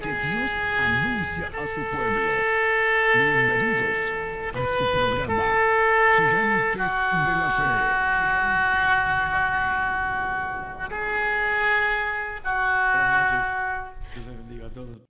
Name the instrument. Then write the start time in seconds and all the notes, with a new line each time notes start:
oboe
0.00 G#4
1.52 A4
4.54 B4
5.27 A4
6.77 F#4
10.90 G#4
12.44 F#4